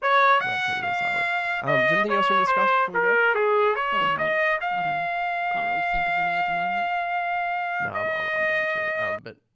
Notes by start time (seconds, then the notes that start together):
0.02 C#5
0.40 F#5
0.82 F5
1.66 D#5
2.09 C#5
2.47 C5
2.94 A#4
3.34 G#4
3.75 C#5
4.17 D#5
4.60 F5
7.93 D#5